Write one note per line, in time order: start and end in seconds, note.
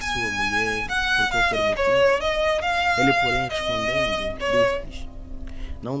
0.00 0.88 G#5
0.88 1.31 F#5
1.31 1.53 F5
1.53 1.75 D#5
1.76 2.20 C#5
2.20 2.61 D#5
2.61 3.49 F5
3.49 4.37 D#5
4.40 4.84 C#5